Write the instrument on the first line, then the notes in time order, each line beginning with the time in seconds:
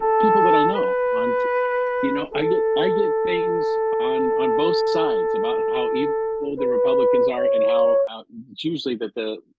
horn
0.00 A4
0.74 B4
2.31 A4
6.57 B4
7.34 C#5